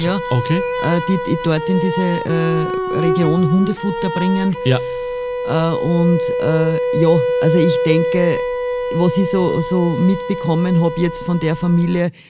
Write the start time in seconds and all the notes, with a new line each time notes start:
0.00 B4
1.53 A#4
2.27 F#4
3.76 A#4
4.53 B4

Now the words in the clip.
Ja, Okay. Äh, die, die dort in diese äh, Region Hundefutter bringen. ja, Äh, und äh, ja, also ich denke, was ich so, so mitbekommen habe jetzt von der Familie,